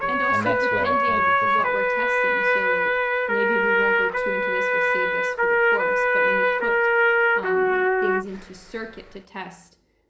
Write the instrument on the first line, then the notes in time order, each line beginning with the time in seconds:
trumpet
0.00 C#5
0.44 B4
0.84 C#5
1.64 B4
3.28 A#4
4.13 B4
5.38 A#4
5.78 B4
6.60 A#4
7.43 F#4